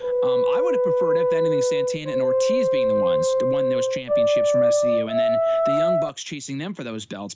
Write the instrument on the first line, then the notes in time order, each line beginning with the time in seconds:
horn
0.00 B4
2.04 C5
4.07 D5
5.08 E5